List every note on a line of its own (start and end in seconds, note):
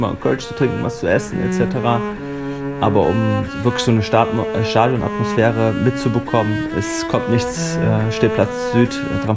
0.00 0.21 C#4
0.22 0.39 C4
0.39 1.04 A#3
1.09 1.30 G#3
1.32 1.73 F#3
1.73 2.16 G#3
2.16 3.02 C#3
3.02 3.45 C4
3.46 3.67 C#4
3.67 3.87 B3
3.87 4.95 A3
4.96 5.40 G#3
5.40 6.26 C#4
6.27 6.70 D#4
6.70 7.11 E4
7.11 7.54 B3
7.55 7.98 E3
8.02 8.43 A3
8.43 8.86 B3
8.86 9.28 C#4